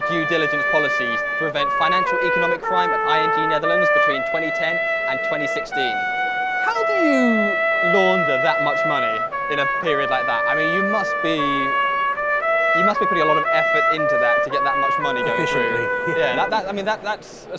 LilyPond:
\new Staff \with { instrumentName = "trumpet" } { \time 4/4 \tempo 4 = 116 d''2. cis''4 | b'4 a'2 d''4 | e''2. fis''4~ | fis''4 e''2.~ |
e''2 cis''4 d''4~ | d''2 cis''4. d''8 | e''4 cis''4 e''4 d''4 | cis''4 b'2. | }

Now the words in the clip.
due diligence policies to prevent financial economic crime at ING Netherlands between 2010 and 2016. How do you launder that much money in a period like that? I mean, you must be you must be putting a lot of effort into that to get that much money going Efficiently, through. yeah. Yeah, that, that, I mean that, that's a